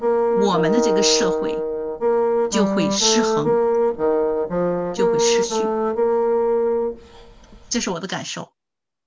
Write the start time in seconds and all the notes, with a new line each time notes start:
0.00 A#3
0.51 D#3
1.99 A#3
2.51 G3
2.99 A3
3.43 A#3
3.97 D#3
4.49 F3
4.96 A#3
5.49 A3
5.95 A#3